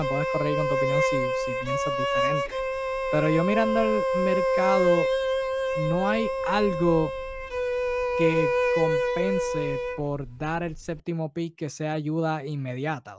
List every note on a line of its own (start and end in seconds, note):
0.00 1.65 C5
1.65 2.48 C#5
2.50 7.50 C5
7.50 10.00 B4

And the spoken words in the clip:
Me puedes corregir con tu opinión si, si piensas diferente. Pero yo mirando el mercado, no hay algo que compense por dar el séptimo pick que sea ayuda inmediata.